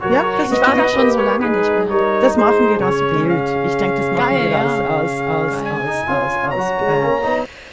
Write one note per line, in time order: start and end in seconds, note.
0.00 0.48 F#3
0.00 0.93 F#4
0.00 0.48 A#4
0.00 0.47 C#5
0.48 0.94 B3
0.48 1.41 B4
0.48 1.16 D#5
0.95 1.41 A#3
0.95 1.41 G4
1.16 1.39 C#5
1.40 1.89 G#3
1.40 1.87 D#4
1.40 1.87 G#4
1.40 1.86 B4
1.88 2.34 G3
1.88 2.81 D#4
1.88 2.36 A#4
1.88 2.35 C#5
2.34 2.78 G#3
2.34 6.08 G#4
2.34 2.80 C5
2.78 6.04 C#3
2.78 5.84 C#4
2.78 3.26 C#5
3.28 5.61 F5
5.64 6.50 G#5
5.84 6.07 D#4
6.07 6.54 C#4
6.07 6.53 F4
6.07 7.46 C#5
6.50 6.78 F#3
6.50 7.43 A#5
6.56 6.98 F#4
6.79 7.03 G#3
6.98 7.25 A#3
6.98 7.21 C#4
7.22 7.46 B3
7.22 7.45 D#4